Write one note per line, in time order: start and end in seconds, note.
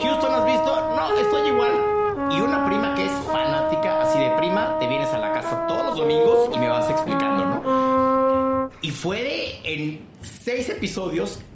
0.00 1.08 D#4
1.08 2.15 G#4
2.15 3.24 C#4
3.27 5.42 D#4
5.42 5.96 E4
5.96 6.50 A#3
6.52 7.06 D#4
7.06 7.61 C#4
7.61 8.70 C4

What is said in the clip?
Houston, ¿has visto? No, estoy igual. Y una prima que es fanática, así de prima, te vienes a la casa todos los domingos y me vas explicando, ¿no? Y fue de, en seis episodios